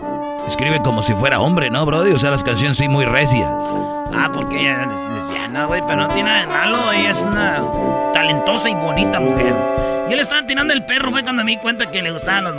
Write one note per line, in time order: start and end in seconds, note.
0.00 1.85 D4
1.88 2.75 C#4
2.75 4.13 D4
4.15 5.52 C#4
5.52 6.44 D4
6.49 7.38 E4
7.38 9.22 D4
9.23 10.16 C#4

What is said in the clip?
escribe como si fuera hombre, ¿no, Brody? O sea, las canciones sí muy recias. Ah, porque ella es lesbiana, güey, pero no tiene nada de malo. Ella es una talentosa y bonita mujer. Yo le estaba tirando el perro, fue cuando me di cuenta que le gustaban las